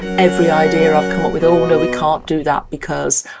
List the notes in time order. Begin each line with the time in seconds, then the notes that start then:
0.00 F#3 C#4 A#4 F#5
1.37 B2 B3 F#4 D#5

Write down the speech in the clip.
Every idea I've come up with, oh no, we can't do that because,